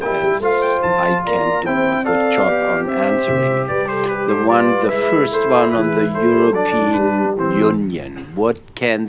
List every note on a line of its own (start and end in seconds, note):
0.00 0.21 A#3
0.00 0.42 E4
0.00 0.41 G4
0.00 0.41 G5
0.22 0.39 G3
0.39 0.80 A3
0.39 1.64 F4
0.39 1.23 C5
0.39 0.61 F5
0.61 0.82 G5
0.82 1.24 F3
0.82 1.23 A5
1.24 1.66 A#3
1.24 1.64 D5
1.24 1.65 A#5
1.64 2.46 C4
1.64 2.04 E4
1.64 2.03 C5
1.64 2.05 G5
2.03 2.45 A4
2.03 2.84 D5
2.03 2.86 F5
2.46 2.85 B3
2.46 4.48 G4
2.85 3.26 C4
2.85 3.68 C5
2.85 3.67 E5
3.28 3.69 C3
3.67 4.91 G3
3.67 3.89 B4
3.67 3.87 D5
3.87 4.09 A4
3.87 4.08 C5
4.08 4.29 G4
4.08 4.28 B4
4.28 4.48 A4
4.28 4.48 C5
4.48 4.88 F4
4.48 5.30 B4
4.48 4.88 D5
4.88 5.32 G#3
4.88 6.51 E4
4.88 5.29 E5
5.32 5.72 A3
5.32 5.72 A4
5.32 5.70 C5
5.70 6.13 E3
5.70 6.11 G#4
5.70 6.11 B4
6.11 6.33 A3
6.11 6.93 A4
6.11 6.54 C5
6.33 6.52 G3
6.52 6.93 F#3
6.52 7.37 D4
6.52 6.92 D5
6.92 7.35 G3
6.92 7.76 G4
6.92 7.33 B4
7.35 7.76 E3
7.35 7.79 C4
7.35 7.79 C5